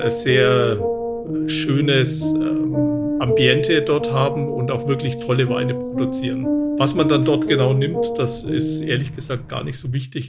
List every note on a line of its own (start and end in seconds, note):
0.00 0.25 A#3
0.27 0.77 G#3
0.78 1.24 A#3
1.24 2.21 D#3
2.21 2.70 D#4
2.73 3.23 D4
3.26 3.98 A3
3.98 5.46 A#3
5.46 5.94 B3
5.94 6.42 C4
6.42 6.92 D4
6.96 7.45 D#4
7.45 7.93 G#3
7.93 8.43 A#3
8.45 8.95 D#3